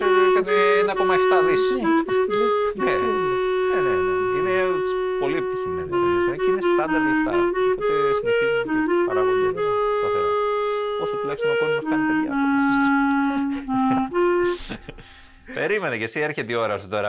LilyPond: \new Staff \with { instrumentName = "clarinet" } { \time 4/4 \tempo 4 = 132 fis'4 gis'4 fis'2 | e'8 fis'8 gis'4 fis'2~ | fis'1~ | fis'4 f'4 fis'8 f'8 dis'4 |
f'8 fis'8 gis'4 ais'4 dis'8 f'8 | fis'4 gis'2.~ | gis'4 ais'4 dis'4 cis'4~ | cis'2 c'4 f'4 | }